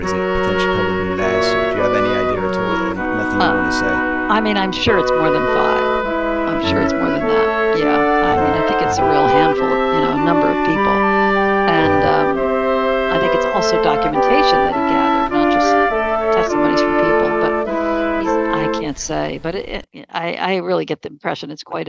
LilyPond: <<
  \new Staff \with { instrumentName = "flute" } { \time 4/4 \tempo 4 = 102 cis''2 e''4 d''8 dis''8 | cis''4 b'2.~ | b'16 dis''2 e''4.~ e''16~ | e''4~ e''16 fis''4~ fis''16 e''16 fis''8 g''8.~ |
g''16 a''2 b''8 a''8 g''8.~ | g''4 e''2~ e''8 f''8 | g''4 a''4 f''4 e''4 | d''2 e''4 c''4 | }
  \new Staff \with { instrumentName = "oboe" } { \time 4/4 ais'2 cis''4 b'4 | ais'4 fis'2.~ | fis'16 b'2. a'8 b'16~ | b'16 cis''4 d''4 c''4 b'8.~ |
b'16 e''4 d''2~ d''8.~ | d''4 c''2. | d''4 e''4 d''4. cis''8 | a'2 b'4 a'4 | }
  \new Staff \with { instrumentName = "clarinet" } { \time 4/4 fis'1~ | fis'8 e'8 dis'2.~ | dis'16 fis'2 e'4.~ e'16~ | e'16 a'2. g'8.~ |
g'4~ g'16 fis'4 g'4.~ g'16~ | g'2. a'4 | g'4 e'4 f'8 g'8 a'4 | f'2 e'2 | }
  \new Staff \with { instrumentName = "bassoon" } { \time 4/4 fis2 ais,4 b,4 | fis4 b,2.~ | b,16 b4 a4 gis4 cis'8.~ | cis'16 a4 d'4 dis'4 e'8 b16~ |
b16 c'4 d'4 g4.~ g16 | b4 c'4. b8 a4 | b4 cis'4 d'4 a4 | d'4 a4 gis4 a4 | }
>>